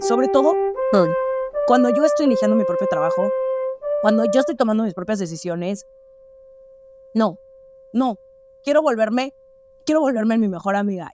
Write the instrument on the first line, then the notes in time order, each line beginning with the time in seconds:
horn
0.00 G4
0.75 C5
1.53 D5
2.24 C5
3.81 D5
4.56 C5